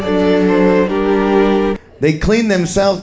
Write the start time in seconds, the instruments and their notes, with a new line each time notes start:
0.00 cello F#3, violin D4 D5, viola A4
0.48 violin C5
0.87 cello G3, viola D4, violin G4 A#4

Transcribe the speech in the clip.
they clean themselves.